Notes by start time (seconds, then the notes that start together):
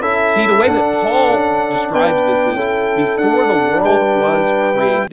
0.00 C#4 E4 A4 E5
0.64 D4 F#5
1.30 C#4
1.90 B3 B4 G5
2.53 C#4 E4 A4
3.16 D4 F#5
3.83 G3 B4 G5
4.75 E4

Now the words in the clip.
See, the way that Paul describes this is before the world was created.